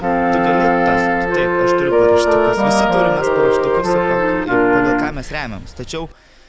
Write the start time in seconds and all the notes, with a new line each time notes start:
0.00 F3 C4 A4 F5
1.27 F4 C5
1.89 A#3 A#4 D5
2.25 A3
2.55 G3 A#3 D#5
2.87 F3 D5
3.18 D#3 G4 C5
3.82 F3 F4 A4
4.16 D#4
4.46 A#2 D4 F4 A#4